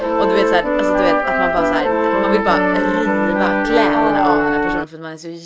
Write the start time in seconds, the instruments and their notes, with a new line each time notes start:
0.00 bassoon A3, clarinet E4, oboe A4, flute C5
0.61 bassoon B3, clarinet D4, flute D5
0.92 oboe G4
1.21 bassoon C4, clarinet C4, flute E5
1.55 bassoon B3, clarinet D4
1.79 bassoon A3, oboe A4, flute C5
1.87 clarinet E4
2.12 bassoon G3
2.45 bassoon F#3, clarinet D4, flute D5
2.74 flute C5
3.04 bassoon G3, flute B4
3.33 oboe G4
3.64 bassoon D3, flute A4
4.24 oboe F#4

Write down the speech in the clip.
Och du vet så här, alltså du vet att man bara så här, man vill bara riva kläderna Ja. av den här personen för att man är så